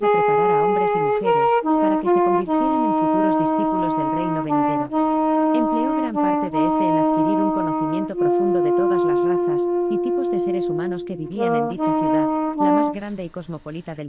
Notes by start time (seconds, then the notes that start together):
0.00 G#4
1.22 A#4
1.61 D#4
2.02 F4
2.43 D#4
4.46 D4
4.88 D#4
6.11 D4
6.49 D#4
8.10 F4
11.32 A#3
11.75 D#4
12.55 D4